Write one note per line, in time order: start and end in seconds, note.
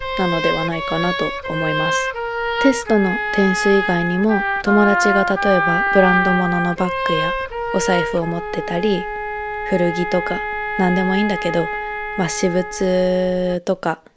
0.00 0.71 C5
0.71 1.42 C#5
1.43 2.14 C5
2.14 2.85 A#4
2.85 4.28 G#4
4.28 4.63 G4
4.64 5.34 F4
5.34 6.77 G4
6.77 7.48 C5
7.50 8.20 A#4
8.20 13.56 G#4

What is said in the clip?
なのではないかなと思います。テストの点数以外にも友達が例えばブランド物のバッグやお財布を持ってたり古着とか何でもいいんだけど、まあ、私物とか